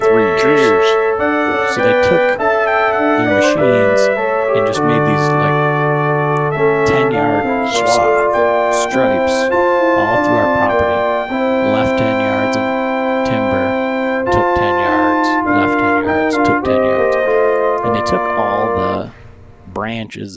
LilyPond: <<
  \new Staff \with { instrumentName = "trumpet" } { \time 4/4 \tempo 4 = 101 e''2 fis''4 g''4 | a''8 g''8 fis''4 e''2 | d''2. e''4 | f''2 g''2 |
a''2 g''2~ | g''1 | a''2 f''4 g''8 f''8 | dis''2 d''2 | }
  \new Staff \with { instrumentName = "horn" } { \time 4/4 cis''2 d''2 | e''4. d''4. cis''4 | a'1~ | a'4 d''2 c''4~ |
c''4 d''2 c''4~ | c''1~ | c''2 ais'2 | c''2 ais'2 | }
  \new Staff \with { instrumentName = "trombone" } { \time 4/4 a'2. b'4 | a'4. b'16 c''16 b'4 a'8 g'8 | fis'2. cis'4 | d'8 e'8 f'2 e'4 |
f'2. e'4~ | e'1 | f'2. dis'8 f'8 | g'4 f'2. | }
  \new Staff \with { instrumentName = "tuba" } { \time 4/4 a2 d'8 cis'8 b4 | cis'4 d'4 g4 a4 | d2. a4 | d'8 c'8 ais8 a8 ais4 c'4 |
f'8 e'8 d'8 c'8 ais4 c'4~ | c'1 | f'4 dis'4 d'4 dis'8 d'8 | c'8 ais8 a4 ais2 | }
>>